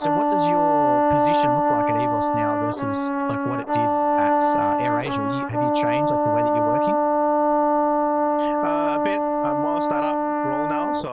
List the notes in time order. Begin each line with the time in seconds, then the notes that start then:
0.00 D4
2.76 C#4
3.67 D4
5.06 C#4
5.51 D4